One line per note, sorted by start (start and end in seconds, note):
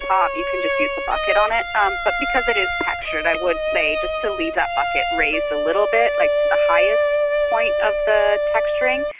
0.00 1.11 C#5
1.11 1.49 D#5
1.52 3.03 F5
3.04 4.56 D#5
4.57 5.32 F5
5.32 9.11 D5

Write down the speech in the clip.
top, you can just use the bucket on it. Um, but because it is textured, I would say just to leave that bucket raised a little bit, like to the highest point of the texturing,